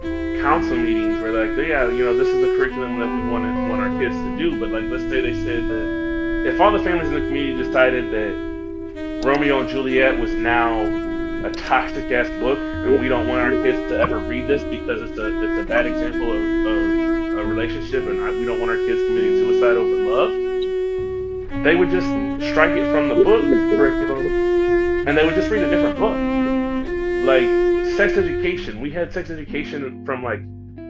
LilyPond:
\new Staff \with { instrumentName = "viola" } { \time 4/4 \tempo 4 = 67 e'2 fis'4 b4~ | b4 e'2.~ | e'2 dis'4 e'4~ | e'4 dis'2.~ |
dis'4 e'8 dis'8 e'2 | fis'1 | cis'4 d'4 e'4 f'4 | dis'8 d'8 c'4 f'2 | }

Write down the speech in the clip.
council meetings where they're like, yeah, you know, this is the curriculum that we want to want our kids to do. But like, let's say they said that if all the families in the community decided that Romeo and Juliet was now a toxic ass book, and we don't want our kids to ever read this because it's a it's a bad example of, of a relationship and I, we don't want our kids committing suicide over love, they would just strike it from the book curriculum and they would just read a different book. Like sex education, we had sex education from like